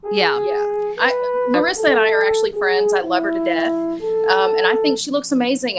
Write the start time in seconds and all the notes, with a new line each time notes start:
0.03 G#4
0.97 B4
1.76 A4
2.52 G#4
3.01 E4
3.99 A4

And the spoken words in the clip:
Yeah. Yeah. I Larissa and I are actually friends. I love her to death. Um, and I think she looks amazing.